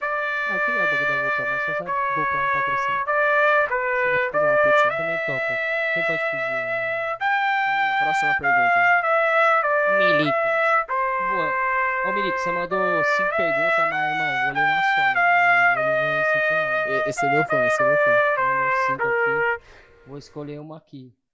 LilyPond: \new Staff \with { instrumentName = "trumpet" } { \time 4/4 \tempo 4 = 98 d''2. cis''4~ | cis''4 d''4 b'4 d''4 | e''2.~ e''8. g''16~ | g''4.~ g''16 f''4 e''4 d''16~ |
d''8. e''4 c''2~ c''16~ | c''8. d''4 e''4 fis''4 g''16~ | g''8. f''4 dis''2~ dis''16 | f''8 dis''8 d''4 c''4 ais'4 | }